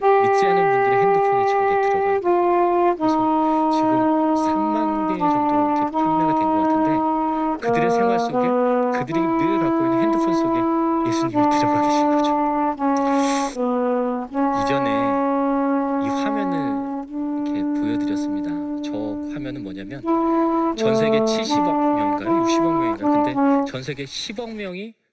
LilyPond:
\new Staff \with { instrumentName = "saxophone" } { \time 4/4 \tempo 4 = 81 g'2. f'4 | dis'2. d'4 | dis'2~ dis'16 ais4 b8.~ | b16 e'2. d'8.~ |
d'4~ d'16 cis'4 b4 cis'8.~ | cis'2. d'4~ | d'2. e'4 | a4 d'4 e'4 d'8 cis'8 | }